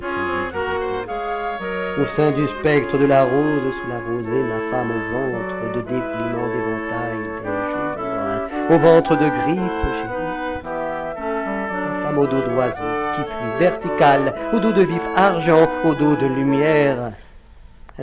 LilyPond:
<<
  \new Staff \with { instrumentName = "flute" } { \time 4/4 \tempo 4 = 113 cis''4 fis''4 f''4 dis''4~ | dis''4 cis''2.~ | cis''2 d''4 e''4 | cis''2 d''4 e''4 |
fis''4 g''4 fis''2 | e''2 d''4 e''4 | fis''4 e''4 d''4 e''4 | fis''2 gis''4 cis''4 | }
  \new Staff \with { instrumentName = "oboe" } { \time 4/4 gis'4 ais'8 c''8 cis''2~ | cis''8 c''8 gis'2. | a'2. b'4 | a'2 g'8 fis'8 e'4 |
a'4 g'4 c''4 b'4 | g'4 a'2 b'8 cis''8 | d''4 cis''4 a'4 b'4 | cis''4 b'2 a'4 | }
  \new Staff \with { instrumentName = "clarinet" } { \time 4/4 f'4 fis'4 gis'4 ais'4 | gis'8. fis'16 f'2. | e'2 fis'4 e'4~ | e'2 d'4 a'8 g'8 |
fis'8 e'8 d'4 e'4 dis'4 | b4 cis'4 d'4 g'4 | a'4. g'8 fis'4 e'4~ | e'4 dis'4 e'2 | }
  \new Staff \with { instrumentName = "bassoon" } { \time 4/4 cis'8 c'8 ais4 gis4 fis4 | gis4 cis2. | a4 gis4 fis4 gis4 | a2 b4 cis'4 |
d'8 cis'8 b4 a4 b4 | e4 a8 g8 fis4 e4 | d4 a4 d4 gis4 | a4 b4 e4 a4 | }
>>